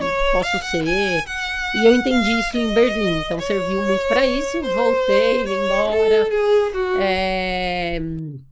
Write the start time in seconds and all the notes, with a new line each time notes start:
0.00 C#5
0.42 F5
0.61 F#5
0.85 G#5
1.26 F#5
2.10 F5
2.53 D#5
3.39 C#5
4.62 C5
5.45 C#5
5.92 A4
6.30 G#4
6.73 F#4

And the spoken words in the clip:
posso ser. E eu entendi isso em Berlim, então serviu muito para isso. Voltei, vim embora. É...